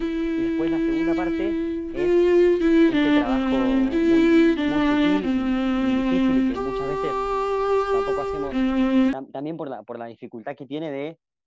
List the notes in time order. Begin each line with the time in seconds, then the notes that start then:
0.00 E4
1.96 F4
2.60 E4
2.92 D4
3.24 C4
3.92 E4
4.57 D4
5.22 C4
6.54 G4
8.51 C4